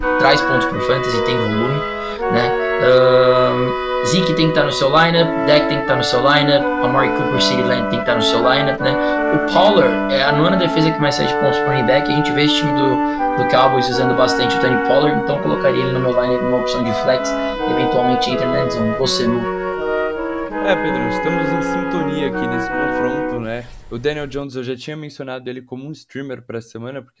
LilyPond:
<<
  \new Staff \with { instrumentName = "flute" } { \time 4/4 \tempo 4 = 82 b'8 cis''8 dis''4 e''4 fis''8 e''8 | dis''2. e''4 | fis''2 e''2 | d''4 e''2 fis''4~ |
fis''4 a''4 g''4 fis''4~ | fis''4 cis''4 dis''4 e''4 | fis''4 e''8 dis''8 cis''4 dis''8 cis''8 | b'2 ais'4 b'4 | }
  \new Staff \with { instrumentName = "oboe" } { \time 4/4 fis'4 b'2 cis''4 | b'2. a'4~ | a'4 b'2 a'8 g'8 | fis'4 b'4 a'2~ |
a'2 g'4 fis'4~ | fis'4 ais'4 b'2~ | b'2~ b'8 ais'4. | gis'2~ gis'8 fis'4. | }
  \new Staff \with { instrumentName = "clarinet" } { \time 4/4 dis'8 e'8 fis'4 gis'4 fis'4~ | fis'2. e'4 | d'2. cis'4 | d'2 cis'4 d'4~ |
d'2. cis'4~ | cis'4 fis'2 b8 cis'8 | dis'8 b8 gis'4 fis'4. e'8 | dis'4 cis'4. dis'16 e'16 dis'4 | }
  \new Staff \with { instrumentName = "bassoon" } { \time 4/4 b4. ais8 gis4 ais4 | b2. cis'4 | d'8 cis'8 b8 a8 g4 a4 | b8 a8 g4 a4 d4~ |
d4 d'4 b4 ais4~ | ais4 fis4 b4 gis4 | dis4 e4 fis4 dis4 | gis8 fis8 f4 fis4 b,4 | }
>>